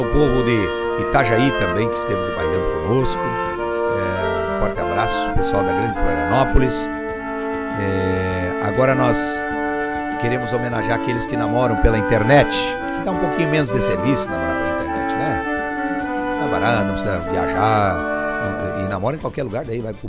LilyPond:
<<
  \new Staff \with { instrumentName = "flute" } { \time 4/4 \tempo 4 = 101 d''4. dis''8 f''8 dis''8 d''4 | c''2 d''4 e''4 | f''4 g''4 f''4 e''4~ | e''2. fis''4~ |
fis''2 a''4 fis''4 | g''2 fis''8 e''8 d''4 | e''8 d''8 g''4 fis''2 | e''2 d''2 | }
  \new Staff \with { instrumentName = "oboe" } { \time 4/4 ais'2 c''4 ais'4~ | ais'4 a'4 ais'2 | c''4 ais'4 gis'4 a'4~ | a'1~ |
a'1 | b'2 a'4 b'8 a'8 | g'4 a'2 b'4~ | b'4 a'8 g'8 fis'2 | }
  \new Staff \with { instrumentName = "clarinet" } { \time 4/4 f'1 | g'4 f'2 g'4 | f'8 dis'8 cis'4 d'2 | cis'2. d'4~ |
d'2 e'4 d'4~ | d'4. e'8 fis'4 g'8 fis'8 | e'2 d'2~ | d'4 cis'4 a2 | }
  \new Staff \with { instrumentName = "bassoon" } { \time 4/4 ais,4 ais4 a4 ais4 | dis4 f4 ais4 a8 g8 | a4 ais4 b4 a4~ | a2. d'4 |
d4 d'4 cis'4 d'8 cis'8 | b8 a8 b8 cis'8 d'4 g4 | c'4 cis'4 d'8 cis'8 b8 a8 | g4 a4 d2 | }
>>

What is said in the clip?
ao povo de Itajaí também, que esteve bailando conosco. É, um forte abraço, pessoal da Grande Florianópolis. É, agora nós queremos homenagear aqueles que namoram pela internet, que dá um pouquinho menos de serviço namorar pela internet, né? Mais barato, não precisa viajar. E namora em qualquer lugar, daí vai pro